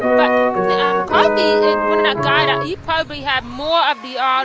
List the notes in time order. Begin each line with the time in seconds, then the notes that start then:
0.00 B3 F#4 B4 D#5
0.53 F#3 A#4 C#5
1.07 G#3 D#4 G#4 B4
1.61 C5
2.13 C#3 E4 C#5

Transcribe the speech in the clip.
But uh, McCarthy is one of that guy that he probably had more of the uh,